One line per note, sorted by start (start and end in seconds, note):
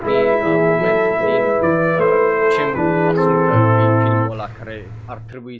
0.00 0.42 G#3
0.00 2.73 E4
0.00 0.40 B4
0.00 1.62 E5
0.40 0.79 E3
0.40 0.79 G#4
0.79 1.18 F#3
0.79 1.18 A4
1.19 1.58 G#3
1.19 2.36 B4
1.61 1.97 E3
1.61 2.00 D5
1.97 2.75 A3
1.97 2.74 C5
2.38 2.77 A4
2.74 3.52 E3
2.74 3.14 D4
2.74 3.54 G#4
2.74 3.13 B4
3.14 4.31 C4
3.14 4.32 A4
3.52 4.30 A2
3.52 4.32 E4